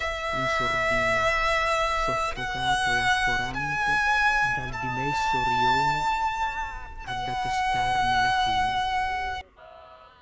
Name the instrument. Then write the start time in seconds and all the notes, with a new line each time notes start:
violin
0.00 E5
2.35 F#5
3.53 G#5
4.72 A5
7.06 F#5